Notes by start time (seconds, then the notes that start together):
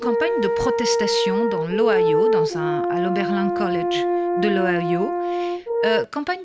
0.00 A#4
1.69 A4
2.50 F4
5.66 A#4